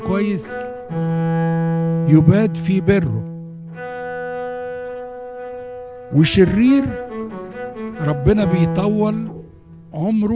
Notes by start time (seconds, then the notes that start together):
0.00 A3
0.47 B3
0.89 E3
3.75 B3
6.21 E4
6.41 D#4
6.65 C#4
6.87 B3
7.09 A3
7.30 F#3
7.52 B3
7.74 A3
7.94 B3
8.39 E3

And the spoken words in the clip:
كويس يباد في بره. وشرير ربنا بيطول عمره